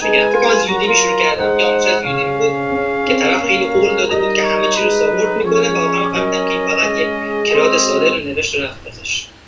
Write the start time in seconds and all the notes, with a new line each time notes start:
0.00 G#3 D#4 B4 G#5
0.33 F4
0.65 F#3 F#4 A#4 A#5
0.87 F4
1.35 G#3 D#4 C5 F#5
2.02 C#3 C#4 G#4 F5
2.70 C#4
3.07 C4
3.40 A#3 A#4
3.75 G#3
4.09 G3 D#4 D#5
4.43 C#5
4.75 G#3 G#4 B4
5.11 F#3
5.43 F3 C#4 C#5
6.13 F#3 A#4 D#5
6.81 G#3 G#4
7.53 C4
7.83 F#4